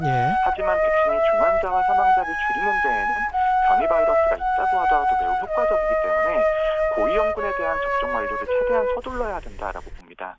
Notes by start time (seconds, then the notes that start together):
0.00 F#5
0.56 D#5
1.08 E5
1.69 F#5
2.21 G#5
3.31 F#5
3.81 E5
4.38 F#5
5.46 D#5
7.36 C#5
8.46 B4